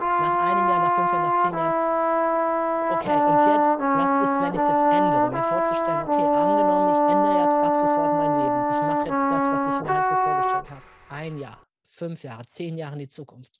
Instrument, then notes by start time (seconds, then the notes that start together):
trombone
0.00 F4
1.52 E4
3.04 D4
3.78 C#4
4.55 D4
5.32 E4
6.06 D4
9.08 C#4
9.87 F#4